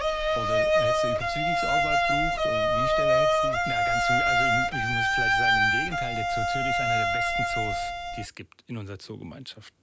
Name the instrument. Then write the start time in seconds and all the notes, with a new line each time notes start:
violin
0.00 D#5
1.20 F5
2.37 D#5
3.53 F5
4.71 G5
5.91 F5